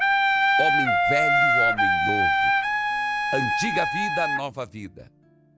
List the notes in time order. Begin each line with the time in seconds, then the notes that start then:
0.00 G5
0.86 F5
1.76 G5
2.62 G#5